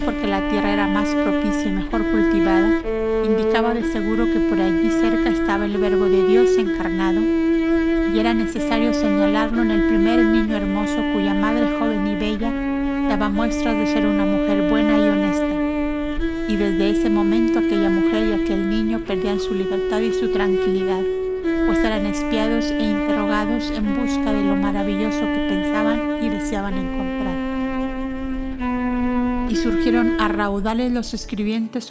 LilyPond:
\new Staff \with { instrumentName = "viola" } { \time 4/4 \tempo 4 = 63 d'2 e'4 a4 | e'2 fis'4 e'4~ | e'4 d'4 e'4 d'4~ | d'4 cis'4 d'2~ |
d'4 e'2. | fis'2~ fis'8 e'8 d'4~ | d'4 cis'4 d'2 | c'2 b4 e'4 | }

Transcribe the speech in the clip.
porque la tierra era más propicia y mejor cultivada, indicaba de seguro que por allí cerca estaba el Verbo de Dios encarnado, y era necesario señalarlo en el primer niño hermoso cuya madre joven y bella daba muestras de ser una mujer buena y honesta. Y desde ese momento aquella mujer y aquel niño perdían su libertad y su tranquilidad pues eran espiados e interrogados en busca de lo maravilloso que pensaban y deseaban encontrar. Y surgieron a raudales los escribientes